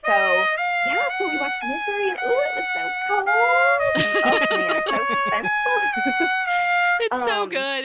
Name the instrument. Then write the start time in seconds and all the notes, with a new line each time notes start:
trumpet
0.03 D#5
0.57 F5
1.09 F#5
1.61 G#5
2.17 F#5
3.26 F5
3.79 D#5
4.87 C#5
5.43 G#5
5.93 F#5
6.46 F5